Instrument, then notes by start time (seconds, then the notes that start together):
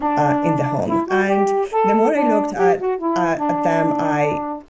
saxophone
0.00 D4
0.86 E4
1.06 F#4
1.25 G4
1.71 A4
2.13 D4
2.56 G4
2.77 F#4
2.98 E4
3.35 D4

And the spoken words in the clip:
uh, in the home. And the more I looked at at them, I